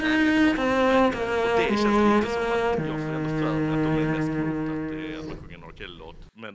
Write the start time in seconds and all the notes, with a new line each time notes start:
0.00 D#4
0.56 C4
1.13 A#3
1.68 G#3
2.22 A#3
2.78 D#3